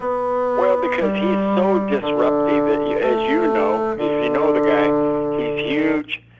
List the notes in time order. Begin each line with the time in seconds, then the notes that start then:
0.00 B3
1.00 G3
2.00 D3
3.01 A3
3.96 D3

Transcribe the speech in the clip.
Well, because he's so disruptive. As you know, if you know the guy, he's huge.